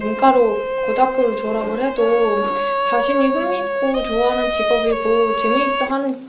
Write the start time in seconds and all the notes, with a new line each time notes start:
0.00 C5
1.97 C#5
3.93 D#5
4.90 C#5